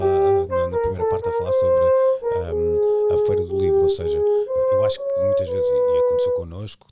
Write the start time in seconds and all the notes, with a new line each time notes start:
0.00 G4
0.49 C5
0.72 A#4
0.98 A4
1.22 A#4
1.45 C5
2.22 A#4
2.48 G#4
3.48 G4
3.98 G#4
4.46 C5
4.96 C#5
5.46 B4